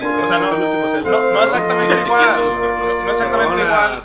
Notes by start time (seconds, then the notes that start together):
0.00 D4 F4 A#4 G#5
0.49 D#4 G5
1.02 A3 C4 C5 F5
1.53 F3 F4 A4 D#5
2.06 A#3 A#4 D5